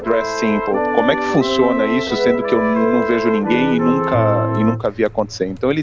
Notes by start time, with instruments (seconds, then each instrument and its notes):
0.00 tuba A3, trombone E4, horn A4, trumpet C5
0.70 tuba B3, trombone D4, trumpet D5
1.06 horn G4
1.37 trombone C4, tuba C4, trumpet E5
1.73 horn A4
2.07 tuba G#3, trombone B3, horn B4
2.39 trombone E4, trumpet D5
2.75 tuba A3, trumpet C5
3.11 horn A4
3.42 tuba E3, trombone D4, horn G#4, trumpet B4
3.77 trombone C4, trumpet A4
4.12 tuba A2, horn E4